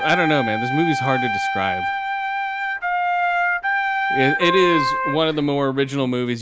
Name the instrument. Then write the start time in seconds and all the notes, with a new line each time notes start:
trumpet
0.00 G5
2.81 F5
3.62 G5
4.40 C5